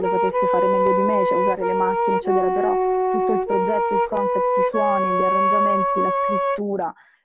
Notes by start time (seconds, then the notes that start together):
0.00 A#4
0.31 B4
1.59 A#4
2.21 F#4
3.45 A#4
4.09 B4
4.71 C#5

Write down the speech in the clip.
lo sapesse fare meglio di me, cioè usare le macchine, eccetera, però tutto il progetto, il concept, i suoni, gli arrangiamenti, la scrittura